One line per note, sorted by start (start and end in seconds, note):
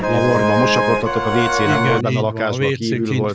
0.00 1.01 G#3
0.00 1.00 D#4
0.00 1.02 C5
0.00 1.03 G#5
1.00 2.01 A#3
1.00 2.00 F4
1.00 2.01 C#5
1.00 2.01 F#5